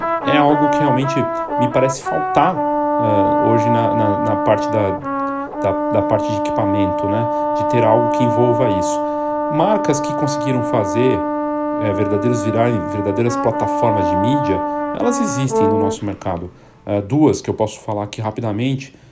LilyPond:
\new Staff \with { instrumentName = "trombone" } { \time 4/4 \tempo 4 = 120 e'8 cis'8 d'4 e'4 d'8 e'8 | fis'4 d'2.~ | d'2 cis'4 d'4~ | d'1~ |
d'1~ | d'1~ | d'2~ d'8 cis'8 d'4~ | d'2 cis'4 a4 | }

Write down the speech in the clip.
é algo que realmente me parece faltar uh, hoje na, na, na parte da, da, da, parte de equipamento, né? De ter algo que envolva isso. Marcas que conseguiram fazer é, verdadeiros virarem verdadeiras plataformas de mídia, elas existem no nosso mercado. É, duas que eu posso falar aqui rapidamente,